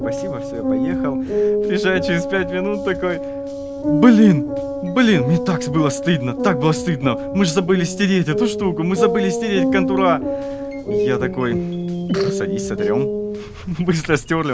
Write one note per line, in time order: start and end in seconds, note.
0.00 0.62 C#4
0.62 1.26 C4
1.28 1.92 G#3
1.94 3.83 C#4
3.83 4.47 D4
4.47 5.11 C#4
5.12 5.76 B3
5.76 6.37 C#4
6.37 7.01 B3
7.02 7.66 C#4
7.66 8.29 F#3
8.29 8.93 G#3
8.95 9.54 A#3
9.54 10.18 C4
10.21 10.85 C#4
10.86 11.18 G#3
11.19 11.49 F#3
11.49 12.11 F3
12.11 12.75 G3
12.75 13.39 G#3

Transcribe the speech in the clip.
спасибо, все, я поехал. Приезжает через пять минут такой, блин, блин, мне так было стыдно, так было стыдно. Мы же забыли стереть эту штуку, мы забыли стереть контура. Я такой, садись, сотрем. Быстро стерли,